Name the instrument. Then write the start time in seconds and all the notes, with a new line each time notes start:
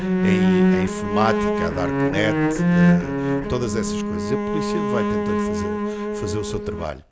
cello
0.00 F#3
0.85 G#3
1.71 C#3
2.12 D#3
2.58 F3
3.01 C#3
3.42 G#3